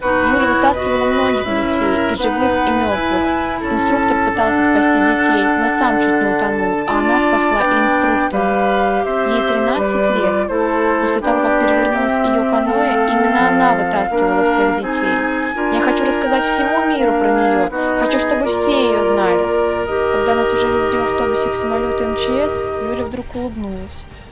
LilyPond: <<
  \new Staff \with { instrumentName = "flute" } { \time 4/4 \tempo 4 = 83 b'8 cis''8 dis''4 e''4 fis''4 | gis''4 a''4 fis''2~ | fis''4 a''4. g''4 f''8~ | f''8 e''4 d''4 c''4 d''8~ |
d''8 e''4 f''2~ f''8~ | f''8 gis''2 g''4 f''8~ | f''8 dis''4 d''2 dis''8~ | dis''1 | }
  \new Staff \with { instrumentName = "oboe" } { \time 4/4 fis'4 b'4. ais'8 b'4~ | b'4 a'2.~ | a'4. d''2 b'8~ | b'8 c''4 b'4 a'4 g'8~ |
g'4. a'2 ais'8~ | ais'8 gis'4 ais'2~ ais'8 | gis'8 fis'8 gis'8 ais'2~ ais'8~ | ais'1 | }
  \new Staff \with { instrumentName = "clarinet" } { \time 4/4 dis'8 e'8 fis'4 e'4 dis'4 | e'2 d'2~ | d'4. f'4 d'4 g'8~ | g'2 f'8 e'4 d'8~ |
d'8 c'2. d'8~ | d'8 dis'4 f'4 dis'4 d'8~ | d'8 dis'4 f'2 g'8~ | g'1 | }
  \new Staff \with { instrumentName = "bassoon" } { \time 4/4 b2 cis'4 b4 | e'4 cis'4 d'2 | d4. d'4 b4 g8~ | g8 c'4 g4 a4 b8~ |
b8 c'4 a4 f4 ais8~ | ais8 c'4 d'4 dis'4 ais8~ | ais8 b4 ais2 dis8~ | dis1 | }
>>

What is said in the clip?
Юля вытаскивала многих детей, и живых, и мертвых. Инструктор пытался спасти детей, но сам чуть не утонул, а она спасла и инструктора. Ей 13 лет. После того, как перевернулось ее каноэ, именно она вытаскивала всех детей. Я хочу рассказать всему миру про нее. Хочу, чтобы все ее знали. Когда нас уже везли в автобусе к самолету МЧС, Юля вдруг улыбнулась.